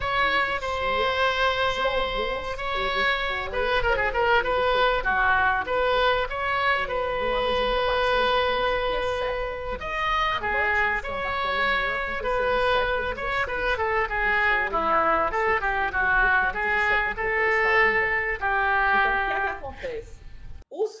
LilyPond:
\new Staff \with { instrumentName = "oboe" } { \time 4/4 \tempo 4 = 98 cis''4 c''2.~ | c''16 cis''4. b'8 ais'16 gis'16 ais'8 b'8.~ | b'16 fis'4 b'4 cis''4 b'8.~ | b'1 |
dis''4 gis'4 cis''2 | b'4. cis''8 b'8 a'8 gis'4 | e'4 a'8 g'8 fis'4 gis'4 | a'2 g'2 | }